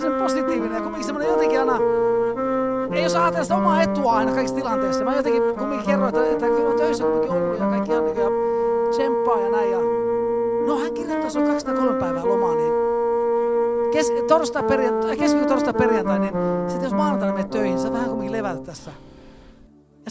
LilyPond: \new Staff \with { instrumentName = "bassoon" } { \time 4/4 \tempo 4 = 103 c'4 gis4 dis4 ais4 | c'4 f4 g4 c4 | c'4 ais8 gis8 g8 dis8 ais4 | dis8 f8 g8 dis8 ais2~ |
ais2. dis'8 d'8 | c'4 ais2.~ | ais4 a4 d'4 a8 g8 | f4 g4 c2 | }